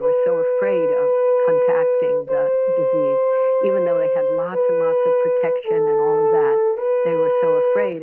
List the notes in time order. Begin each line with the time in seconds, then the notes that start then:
0.00 B4
2.27 C5
4.53 B4
5.64 A4
6.77 B4